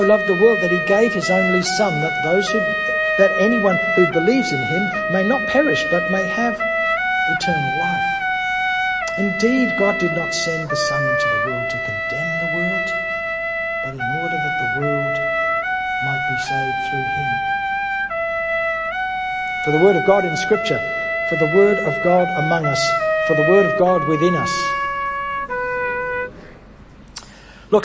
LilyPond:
\new Staff \with { instrumentName = "trumpet" } { \time 4/4 \tempo 4 = 73 dis''4. e''8 fis''4 dis''4~ | dis''8 e''8 fis''4 dis''2 | e''8 fis''8 g''4 fis''4 e''4~ | e''4 d''4 e''2~ |
e''4 fis''4 e''4 fis''4 | g''2 e''4 fis''4~ | fis''4 e''2 fis''8 e''8 | dis''4 cis''2 b'4 | }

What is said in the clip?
loved the world that he gave his only Son, that those who, that anyone who believes in him may not perish, but may have eternal life. Indeed, God did not send the Son into the world to condemn the world, but in order that the world might be saved through him. For the word of God in scripture, for the word of God among us, for the word of God within us. Look,